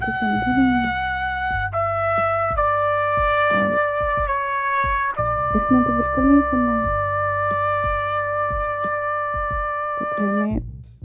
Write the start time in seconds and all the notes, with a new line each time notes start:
0.00 F#5
1.72 E5
2.56 D5
4.27 C#5
5.16 D5